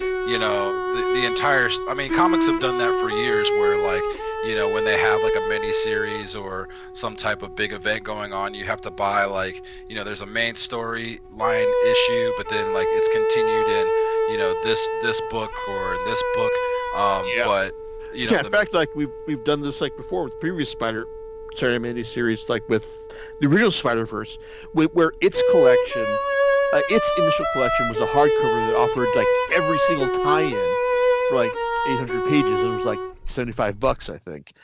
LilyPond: \new Staff \with { instrumentName = "violin" } { \time 4/4 \tempo 4 = 58 fis'2 e'8 fis'8 gis'4 | a'2 fis'2~ | fis'2. b'4 | a'2. b'4~ |
b'4 a'2.~ | a'1~ | a'8 b'8 cis''4 d''8 e''8 a'4 | b'8 cis''8 fis'8 b'4 ais'8 fis'4 | }